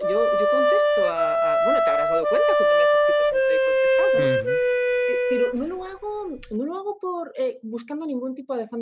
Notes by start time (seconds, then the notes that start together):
0.00 D5
1.15 E5
2.22 D5
3.31 C5
4.44 B4